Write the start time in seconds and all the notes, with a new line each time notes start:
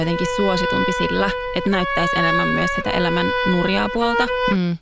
0.01 B4
1.71 C#5
2.83 B4
4.00 A#4
4.26 B4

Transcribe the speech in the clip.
jotenkin suositumpi sillä, että näyttäisi enemmän myös sitä elämän nurjaa puolta Mm.